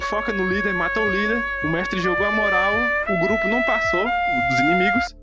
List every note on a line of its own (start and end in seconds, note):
0.00 2.03 C#5
2.03 3.05 D5
3.06 4.04 E5
4.04 5.06 F5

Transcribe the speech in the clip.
foca no líder, mata o líder, o mestre jogou a moral, o grupo não passou dos inimigos,